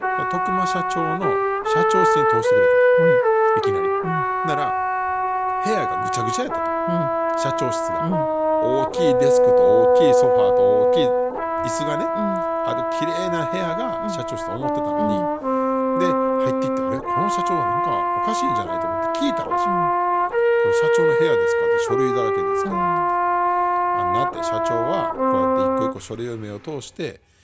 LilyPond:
\new Staff \with { instrumentName = "trombone" } { \time 4/4 \tempo 4 = 74 fis'4. g'8 a'4 b'4 | a'8 g'8 fis'2. | e'2 dis'4 b4~ | b2 e'2~ |
e'2 d'4 c'4~ | c'4 f'2 e'4 | f'4 ais'2 g'4 | f'2 e'4 c'4 | }